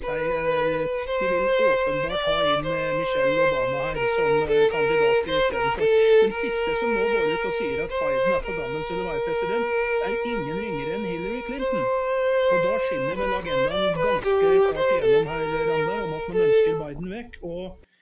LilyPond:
\new Staff \with { instrumentName = "violin" } { \time 4/4 \tempo 4 = 114 b'2 c''2 | d''4 c''2~ c''8 ais'8~ | ais'8 a'8 ais'4 c''8 ais'8 a'4 | ais'2. c''4 |
ais'1~ | ais'2 c''2~ | c''4 b'8 c''8 d''8 b'8 g'4 | c''8 a'8 ais'2 a'4 | }